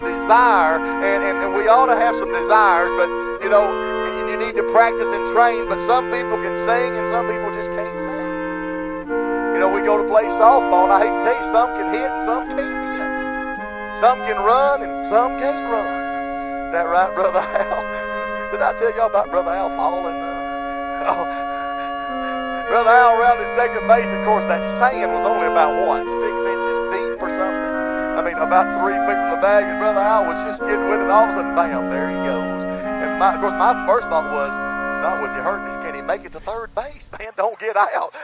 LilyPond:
<<
  \new Staff \with { instrumentName = "flute" } { \time 4/4 \tempo 4 = 53 ais'4. c''8 cis''4 dis''4 | cis''4 c''2. | ais'4 f''4 fis''4 gis''4~ | gis''8 fis''8 f''2 dis''4~ |
dis''4 f''2.~ | f''4 dis''4 f''4 cis''4 | dis''4 f''4 dis''4 cis''4 | dis''2 cis''2 | }
  \new Staff \with { instrumentName = "oboe" } { \time 4/4 f'2 ais'4 c''4 | ais'4 a'2. | f'4 ais'2 gis'4 | c''4 cis''2 c''4~ |
c''4 cis''2.~ | cis''2 c''4 ais'4 | gis'8 fis'8 f'8 g'8 gis'8 fis'8 f'4 | ais'4 gis'8 fis'8 f'2 | }
  \new Staff \with { instrumentName = "clarinet" } { \time 4/4 cis'4. dis'8 f'4 fis'4 | f'2. dis'4 | d'4 f'4 dis'2 | gis'1~ |
gis'1 | ais'2 f'2 | dis'4 gis8 ais8 c'4 cis'4~ | cis'4 c'4 gis2 | }
  \new Staff \with { instrumentName = "bassoon" } { \time 4/4 ais2. a4 | ais4 f2. | ais4 d'4 dis'4 c'4 | gis4 cis'2 gis4~ |
gis4 cis'2~ cis'8 c'8 | ais8 gis8 g4 a4 ais4 | c'4 cis'4 gis4 ais8 gis8 | fis4 gis4 cis2 | }
>>